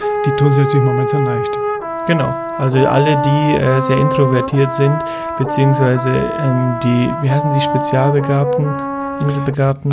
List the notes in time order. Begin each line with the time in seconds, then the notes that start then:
0.00 G#4
1.80 E4
2.75 D4
3.61 C4
4.53 E4
5.45 D4
5.94 E4
7.26 D4
8.19 C#4
8.39 B3
8.61 C#4